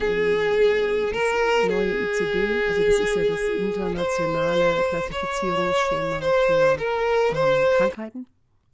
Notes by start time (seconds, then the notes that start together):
0.00 G#4
1.12 A#4
1.69 G#4
3.96 C5
5.11 C#5
6.21 C5
6.78 A#4
7.34 C5